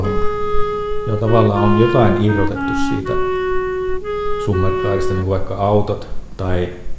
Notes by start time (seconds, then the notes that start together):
0.01 G#4
1.24 F#4
1.52 F4
2.24 D#4
2.52 C#4
3.01 F#4
4.00 G#4
4.49 F#4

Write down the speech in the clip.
kuitenkaan. Joo, tavallaan on jotain irrotettu siitä summerkaarista, niin vaikka autot tai